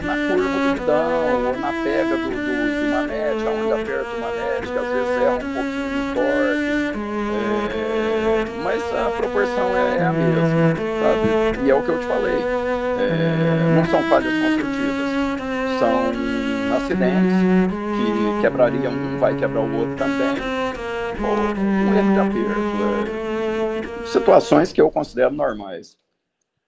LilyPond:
\new Staff \with { instrumentName = "cello" } { \time 4/4 \tempo 4 = 78 d'8 cis'8 b4 e'4 d'4 | a4 ais4 b4 cis'4 | d'4 gis4 a4 ais4 | b4 e4 a4 b4~ |
b4 e4 e'8 dis'8 cis'4 | c'4 cis'4 fis4 gis4 | cis2 cis'8 c'8 ais8 gis8 | g4 gis4 a4 ais4 | }